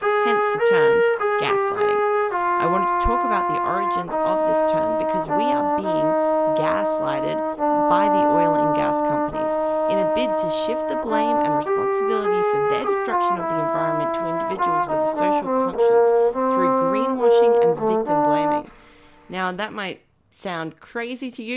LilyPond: \new Staff \with { instrumentName = "trombone" } { \time 4/4 \tempo 4 = 103 gis'4 ais'4 gis'8 g'8 gis'4 | f'2. dis'4~ | dis'4 d'4 dis'2~ | dis'4 d'2. |
dis'2. d'4 | g'4 gis'4 g'8 f'8 e'4~ | e'4 f'8 dis'8 d'8 c'8 ais4 | c'4. ais4 a8 d'4 | }